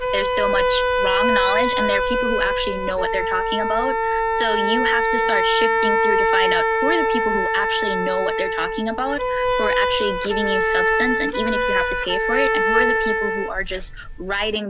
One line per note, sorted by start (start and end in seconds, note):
0.00 2.93 B4
2.97 9.17 A4
9.17 10.27 B4
10.29 11.32 A4
11.32 12.06 B4
12.08 13.54 A4